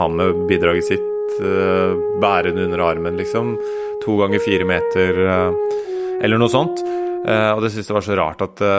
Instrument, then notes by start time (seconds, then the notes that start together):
horn
0.00 G#4
4.26 A#4
5.33 G#4
5.84 F#4
6.39 F4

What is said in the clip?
han med bidraget sitt uh, bærende under armen, liksom. To ganger fire meter, uh, eller noe sånt. og det syntes jeg var så rart at